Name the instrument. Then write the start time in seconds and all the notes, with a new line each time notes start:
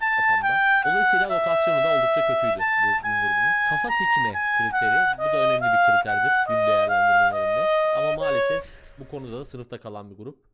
clarinet
0.00 A5
0.42 G5
0.83 F#5
1.28 E5
2.58 A5
3.02 G#5
3.88 A#5
4.32 G#5
4.71 F#5
5.17 D#5
5.60 F5
6.05 F#5
6.46 D#5
6.88 F5
7.31 D#5
8.19 C#5